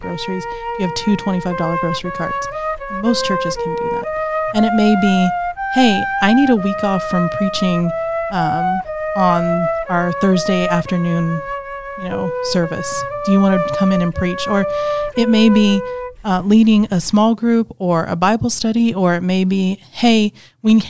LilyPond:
\new Staff \with { instrumentName = "flute" } { \time 4/4 \tempo 4 = 119 ais'2. c''4 | cis''4 dis''8 cis''8 c''4 ais'4 | dis''4 f''2 g''4~ | g''4 dis''2~ dis''8 e''8~ |
e''8 fis''4 dis''4 e''4 cis''8~ | cis''8 dis''4 cis''2~ cis''8 | b'4 cis''4 d''2 | cis''4 d''4 b'2 | }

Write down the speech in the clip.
groceries. Do you have two $25 grocery cards? And most churches can do that. And it may be, hey, I need a week off from preaching um, on our Thursday afternoon, you know, service. Do you want to come in and preach? Or it may be uh, leading a small group or a Bible study, or it may be, hey, we